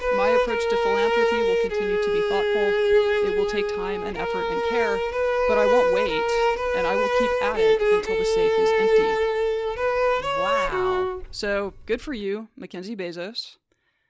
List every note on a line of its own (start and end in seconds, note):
0.00 0.47 B4
0.47 1.69 A#4
1.69 4.13 G#4
4.14 5.12 A#4
5.12 6.08 B4
6.08 6.56 A#4
6.56 7.54 B4
7.55 7.79 A4
7.79 8.03 G#4
8.06 9.76 A4
9.76 10.22 B4
10.22 10.71 C#5
10.71 11.20 F#4